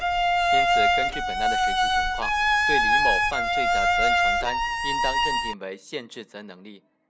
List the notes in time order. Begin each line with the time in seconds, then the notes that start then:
0.00 F5
1.12 F#5
2.22 G#5
3.32 F5
4.45 A#5